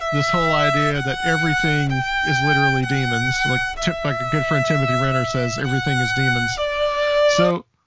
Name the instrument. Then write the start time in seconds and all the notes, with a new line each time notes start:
violin
0.00 E5
0.95 F#5
1.89 G5
2.82 F#5
3.76 E5
5.63 F#5
6.57 D5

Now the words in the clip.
This whole idea that everything is literally demons, like like a good friend Timothy Renner says, everything is demons. So,